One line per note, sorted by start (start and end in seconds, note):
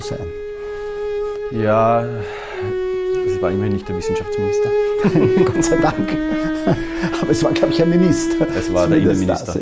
0.00 2.52 G#4
2.52 3.79 F#4
3.82 4.02 G#4
4.02 4.23 A4
4.23 5.07 G#4
5.08 5.50 F#4
5.51 5.90 E4
5.90 6.73 D#4
6.73 9.27 E4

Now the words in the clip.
sein. Ja, es war immerhin nicht der Wissenschaftsminister. Gott sei Dank. Aber es war, glaube ich, ein Minister. Es war der Innenminister.